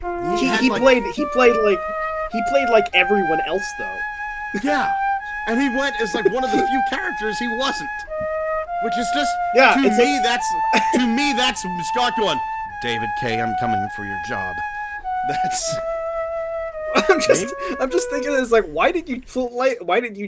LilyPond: \new Staff \with { instrumentName = "flute" } { \time 4/4 \tempo 4 = 104 f'4 ais'4 d''4 dis''4 | f''4 g''4 gis''2 | g''4 gis''2 g''4 | gis''2 dis''4 f''4~ |
f''4 fis''4 a''4 gis''4 | a''2 gis''4 fis''4 | gis''2 fis''4 e''4~ | e''4 dis''4 cis''4 b'4 | }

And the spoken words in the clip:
He, had, he like- played. He played like he played like everyone else though. Yeah, and he went as like one of the few characters he wasn't, which is just Yeah, To me, that's to me that's Scott going. David Kaye, I'm coming for your job. That's I'm just I'm just thinking it's like why did you fl- like why did you